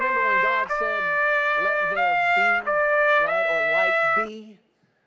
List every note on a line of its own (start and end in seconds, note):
0.00 0.65 C5
0.68 1.95 D5
1.95 2.61 F5
2.65 3.27 D5
3.27 4.25 E5